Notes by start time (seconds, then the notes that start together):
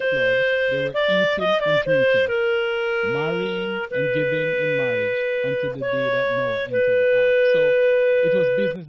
0.00 C5
0.93 D5
1.39 D#5
1.60 D5
1.85 C5
2.28 A#4
3.90 B4
5.80 C#5
6.70 B4